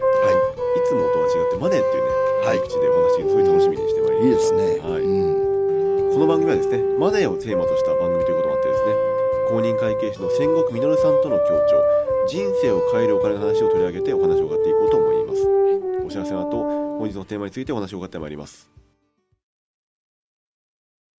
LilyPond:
\new Staff \with { instrumentName = "horn" } { \time 4/4 \tempo 4 = 112 c''4 b'2 c''4~ | c''4 b'4 g'4 a'4~ | a'4 g'2.~ | g'2 c''2~ |
c''2. b'4 | c''4 d''4. c''8 b'4~ | b'4 a'4 g'4 a'4~ | a'8 g'4 fis'8 d'2 | }